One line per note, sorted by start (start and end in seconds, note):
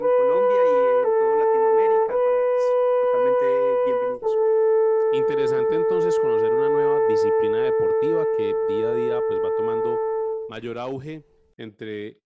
0.00 1.03 B4
1.03 2.09 A4
2.09 4.20 B4
4.22 10.54 A4